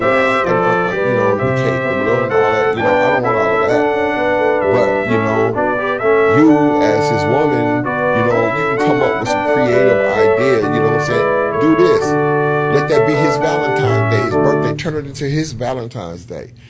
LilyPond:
<<
  \new Staff \with { instrumentName = "trumpet" } { \time 4/4 \tempo 4 = 130 e''4 d''2 e''4~ | e''4 fis''4 g''4 e''4 | fis''2 e''2 | d''4 e''4 fis''2~ |
fis''4 d''4 e''4 fis''4 | g''8 fis''8 e''2 d''4~ | d''4 cis''4 d''2 | e''4 fis''4 e''4 d''4 | }
  \new Staff \with { instrumentName = "horn" } { \time 4/4 c''2 b'4 c''4~ | c''2 b'4 a'4~ | a'4 b'2 a'8 g'8 | fis'8 b'8 a'2.~ |
a'4 b'4. a'4. | d''2 cis''4 a'4 | b'4 a'2. | cis''8 b'8 a'8 g'4 fis'4. | }
  \new Staff \with { instrumentName = "trombone" } { \time 4/4 g'4 a'4 g'2~ | g'4 a'4 d'4 e'4 | d'2. cis'4 | d'8 g'8 cis'4 d'2~ |
d'4 fis'4 e'4 fis'8 e'8 | d'4 b'4 a'8 g'8 fis'4 | e'2 fis'2 | a'8 d'4. cis'4 a4 | }
  \new Staff \with { instrumentName = "tuba" } { \time 4/4 c'4 f4 g4 c4 | c'8 b8 a4 b4 cis'4 | d'8 cis'8 b8 a8 g4 a4 | b4 a4 d'4 d4 |
d'4 b4 cis'4 d'8 cis'8 | b8 a8 g4 a4 d4 | gis4 a4 d2 | a2 a,4 d4 | }
>>